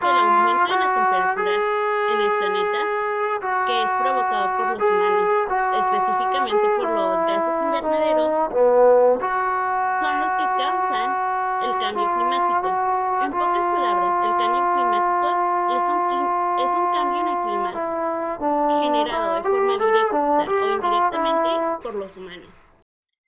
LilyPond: \new Staff \with { instrumentName = "trombone" } { \time 4/4 \tempo 4 = 88 f'4 fis'4 gis'2~ | gis'4 fis'2 gis'4 | fis'4. gis'8 e'4. dis'8~ | dis'8 b4 fis'2~ fis'8~ |
fis'4. f'4 fis'4 f'8~ | f'1~ | f'2 e'4 d'4 | e'8 g'8 a'8 d'8 g'8 f'8 e'4 | }